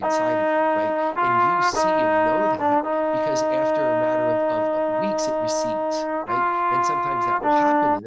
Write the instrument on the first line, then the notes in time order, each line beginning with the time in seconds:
trombone
0.02 D#4
1.16 F4
1.75 D#4
2.59 D4
2.84 D#4
6.27 F4
7.42 D4